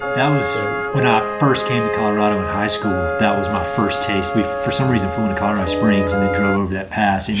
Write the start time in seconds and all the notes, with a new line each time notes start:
0.00 C#4 G#4 C#5 F5
0.92 G#3 C5 D#5
2.81 C#4 C#5 F5
5.61 D4 B4 D#5
6.10 F5